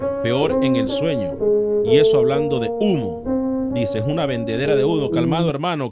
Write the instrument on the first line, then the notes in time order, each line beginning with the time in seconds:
tuba
0.00 C#4
0.48 C4
0.89 C#4
1.39 G#3
1.86 A3
2.32 A#3
3.25 C4
3.70 C#4
4.63 G#3
5.09 E3